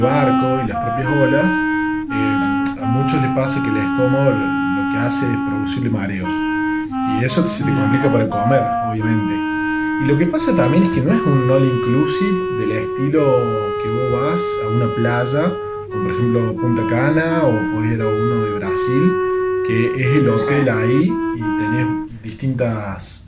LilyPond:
\new Staff \with { instrumentName = "clarinet" } { \time 4/4 \tempo 4 = 87 c'4 ais8 dis'4. cis'4 | c'4 cis'2.~ | cis'4 dis'4 c'8 gis8 cis'4 | ais4 dis'2 e'4 |
fis'2. gis'4~ | gis'2. fis'4 | e'4 dis'4 gis'4 fis'4~ | fis'4 gis'4 fis'8 e'8 dis'4 | }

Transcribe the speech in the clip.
barco y las propias olas, eh, a muchos les pasa que el estómago lo que hace es producirle mareos. Y eso se te complica para comer, obviamente. Y lo que pasa también es que no es un all inclusive del estilo que vos vas a una playa, como por ejemplo Punta Cana o podés ir a uno de Brasil, que es el hotel ahí y tenés distintas